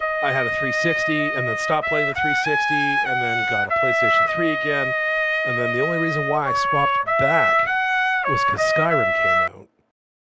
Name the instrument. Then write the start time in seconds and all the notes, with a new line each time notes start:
trumpet
0.00 D#5
1.82 E5
2.15 F#5
2.44 G#5
3.05 F#5
3.69 E5
4.27 D#5
6.44 C#5
7.06 E5
7.66 F#5
8.24 C#5
8.57 D#5
8.89 E5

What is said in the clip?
I had a 360 and then stopped playing the 360 and then got a PlayStation 3 again. And then the only reason why I swapped back was because Skyrim came out